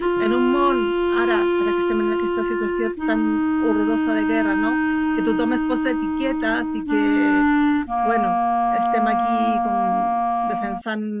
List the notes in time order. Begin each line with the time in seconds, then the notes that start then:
0.00 F4
2.96 D#4
6.86 D4
7.86 A#3